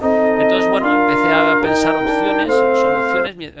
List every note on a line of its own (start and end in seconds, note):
0.00 0.82 C4
0.00 0.80 D#4
0.00 0.81 A4
0.00 0.84 D#5
0.80 1.64 D4
0.80 1.62 F4
0.80 2.46 A#4
0.80 1.64 F5
1.64 2.05 D#4
1.64 2.45 D#4
1.64 2.46 G5
2.06 2.47 D4
2.45 3.27 A3
2.45 3.27 C4
2.45 3.27 C5
2.45 3.27 F5